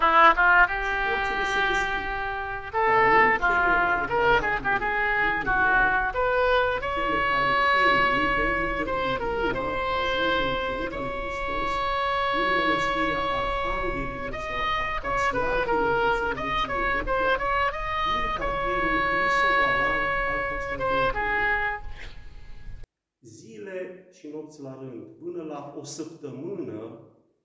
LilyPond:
\new Staff \with { instrumentName = "oboe" } { \time 4/4 \tempo 4 = 88 e'8 f'8 g'2. | a'4 f'4 ais'8 gis'16 g'16 gis'4 | fis'4 b'4 cis''2~ | cis''4 c''8 ais'8 c''2 |
cis''1~ | cis''4 dis''4 cis''8 b'8 ais'4 | dis''8 cis''8 c''8 cis''8 dis''4 cis''4~ | cis''2~ cis''8 c''8 gis'4 | }